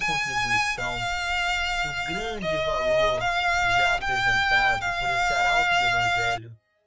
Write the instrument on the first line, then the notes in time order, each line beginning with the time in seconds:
violin
0.00 G#5
0.77 F5
2.42 D#5
3.20 F5
4.00 G5
4.80 F5